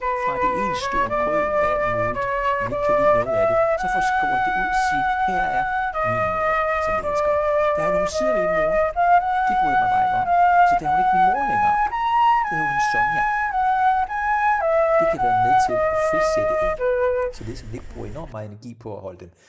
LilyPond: \new Staff \with { instrumentName = "flute" } { \time 4/4 \tempo 4 = 111 b'4. cis''8 d''2 | cis''4 d''4 e''4 fis''4~ | fis''2. dis''4~ | dis''4 d''2 dis''4~ |
dis''8 f''8 fis''2 f''4 | fis''4 gis''4 ais''4 gis''4~ | gis''4 fis''4 gis''4 e''4 | fis''4 dis''2 b'4 | }